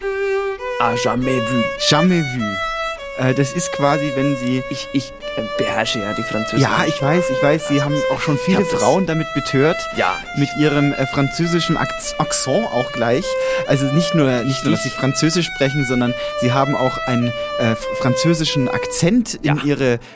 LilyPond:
\new Staff \with { instrumentName = "violin" } { \time 4/4 \tempo 4 = 101 g'4 b'4 cis''4 d''8 fis''8 | e''4 cis''2.~ | cis''8. d''4 e''4. d''8 c''16~ | c''8. d''8 c''8 b'4. e''8.~ |
e''8. f''16 g''16 f''2 e''8.~ | e''16 d''2 c''8. d''4 | e''2 fis''4 d''4 | e''4 d''4 c''4 b'4 | }